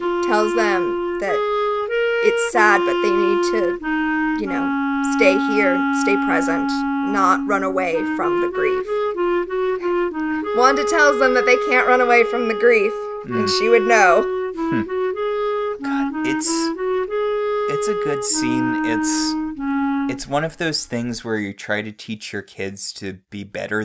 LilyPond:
\new Staff \with { instrumentName = "clarinet" } { \time 4/4 \tempo 4 = 95 f'2 gis'4 ais'4 | f'2 dis'4 cis'4~ | cis'1~ | cis'8 dis'8 f'8 fis'8 gis'8 f'8 fis'8 f'8 |
dis'8 gis'2.~ gis'8~ | gis'4 fis'2 e'8 fis'8 | gis'4 cis'8 dis'8 e'8 fis'8 gis'4~ | gis'4 dis'2 cis'4 | }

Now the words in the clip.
tells them that it's sad, but they need to, you know, stay here, stay present, not run away from the grief. Wanda tells them that they can't run away from the grief, and she would know. God, it's it's a good scene. It's it's one of those things where you try to teach your kids to be better